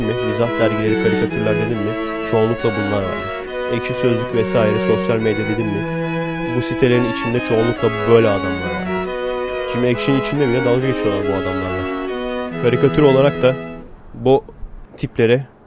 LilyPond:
<<
  \new Staff \with { instrumentName = "violin" } { \time 4/4 \tempo 4 = 139 dis''4 e''4 fis''4 gis''4 | e''2 fis''4 e''4 | dis''2 cis''2 | fis''4 gis''2. |
a''4 gis''8 fis''8 e''4 fis''4~ | fis''8 e''8 dis''2 e''4 | fis''4 dis''4 e''2 | dis''4 e''2. | }
  \new Staff \with { instrumentName = "violin" } { \time 4/4 b'2 a'4 gis'4 | cis''1 | b'2 ais'2 | b'1 |
cis''4 dis''4 cis''2 | b'8 ais'8 b'2. | ais'4 gis'2 fis'4~ | fis'4 gis'2. | }
  \new Staff \with { instrumentName = "viola" } { \time 4/4 fis'4 e'4. dis'8 e'4~ | e'2 fis'16 cis'8. fis'4~ | fis'1~ | fis'4 e'2.~ |
e'4 dis'4 gis'4 cis'4 | fis'2. gis'4 | cis'4 dis'4 cis'2 | b1 | }
  \new Staff \with { instrumentName = "cello" } { \time 4/4 b8 a8 gis4 fis4 e4 | a2 ais4 gis8 ais8 | b4 b,4 fis2 | dis4 e2 e'4 |
cis'4 c'4 cis'8 b8 ais8 gis8 | fis4 b4 ais4 gis4 | ais4 c'4 cis'4 ais4 | b4 e2. | }
>>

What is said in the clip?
mi, mizah dergileri, karikatürler dedim mi çoğunlukla bunlar vardı. Ekşi sözlük vesaire, sosyal medya dedim mi bu sitelerin içinde çoğunlukla böyle adamlar vardı. Şimdi Ekşi'nin içinde bile dalga geçiyorlar bu adamlarla. Karikatür olarak da bu tiplere